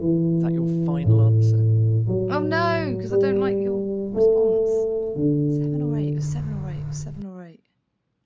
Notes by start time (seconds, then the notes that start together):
0.00 E3
1.04 A2
2.07 F#3
3.10 G3
4.14 A3
5.15 D3